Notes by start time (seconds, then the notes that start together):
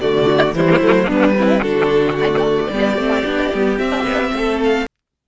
0.00 D3 A3 F#4 D5
0.53 E3 G3 E4 C5
0.79 F#3 A3
1.06 G3 B3 D4 B4
1.37 C4 E4
1.61 D3 D4 F#4 A4
2.17 A3 D5
2.69 G3 B3 G4
2.96 A3 C4
3.24 B3 D4
3.53 G3 B3
3.78 C4 E5
4.03 B3
4.32 A3 A4
4.63 F5